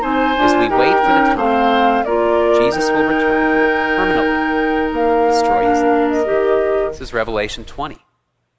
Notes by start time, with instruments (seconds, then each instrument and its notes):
0.00 bassoon C4, clarinet D#4, oboe C5, flute G#5
0.36 bassoon D4, clarinet F4
0.69 bassoon D#4, clarinet G4, oboe A#4, flute G5
1.02 bassoon C#4, clarinet D#4
1.36 bassoon A3, clarinet C4, oboe C5, flute F5
2.04 bassoon A#3, clarinet F4, oboe A#4, flute D5
2.70 bassoon D#3, clarinet D#4, flute G5
4.91 bassoon A#3, flute F5
5.60 clarinet D4
6.08 flute D#5
6.24 bassoon D#3, clarinet G4